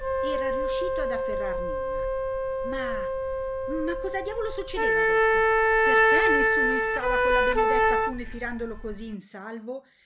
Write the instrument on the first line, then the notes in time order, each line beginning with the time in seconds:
oboe
0.00 C5
4.75 A4
7.01 B4
7.55 A4